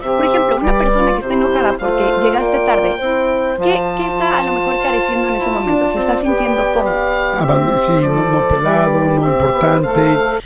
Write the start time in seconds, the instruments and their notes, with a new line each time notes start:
0.00 bassoon C3, saxophone G4, horn C5, oboe E5
0.61 bassoon G3, horn B4, oboe D5
0.93 saxophone F4
1.20 bassoon C3, saxophone E4, horn G4, oboe C5
1.78 bassoon A3, saxophone F4, horn C5, oboe F5
2.38 bassoon A#3, horn D5, oboe G5
2.97 bassoon C4, saxophone E4, horn C5
3.56 bassoon F3, saxophone F4, oboe A5
4.78 bassoon F4
5.38 bassoon E4
5.64 bassoon D4, horn D5
5.95 bassoon C4
6.24 bassoon B3, saxophone G4, oboe G5
6.85 oboe F5
7.42 bassoon C4, horn C5, oboe E5
8.01 bassoon F3, saxophone A4, oboe D5
8.62 bassoon G3, saxophone G4, horn B4
9.21 bassoon C4, horn C5, oboe E5
9.52 bassoon B3
9.82 bassoon A3, saxophone A4, oboe F5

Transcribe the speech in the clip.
Por ejemplo, una persona que está enojada porque llegaste tarde, ¿qué, qué está a lo mejor careciendo en ese momento? ¿Se está sintiendo cómo? Aband- sí, no, no pelado, no importante,